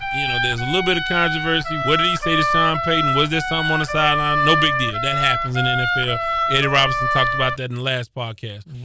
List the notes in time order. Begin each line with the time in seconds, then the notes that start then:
0.00 G5
0.57 F#5
1.64 E5
2.21 D5
2.72 E5
3.31 F#5
3.87 D5
4.92 E5
5.54 F5
6.06 E5
6.61 D5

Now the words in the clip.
You know, there's a little bit of controversy. What did he say to Sean Payton? Was there something on the sideline? No big deal. That happens in the NFL. Eddie Robinson talked about that in the last podcast.